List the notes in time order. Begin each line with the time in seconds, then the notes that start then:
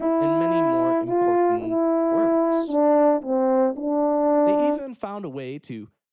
0.00 E4
1.06 F4
1.62 E4
2.67 D4
3.21 C4
3.75 D4